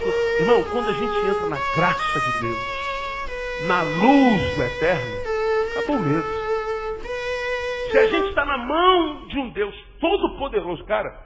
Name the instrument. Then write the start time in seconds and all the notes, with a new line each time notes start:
viola
0.00 A#4
0.65 G#4
1.55 C#5
1.98 D#5
2.41 C#5
3.27 B4
5.25 A4
5.67 A#4
5.92 A4
7.04 B4
7.90 A4
8.10 G4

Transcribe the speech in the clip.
Irmão, quando a gente entra na graça de Deus, na luz do eterno, acabou o medo. Se a gente está na mão de um Deus todo-poderoso, cara,